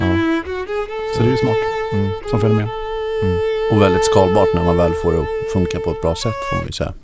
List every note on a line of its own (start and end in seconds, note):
0.00 0.44 E4
0.45 0.66 F#4
0.66 0.88 G#4
0.88 2.21 A4
2.23 2.65 G#4
2.65 6.20 A4
6.20 6.64 C#5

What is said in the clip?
Ja. Så det är ju smart Mm. som fenomen. Mm. Och väldigt skalbart när man väl får det att funka på ett bra sätt får man ju säga.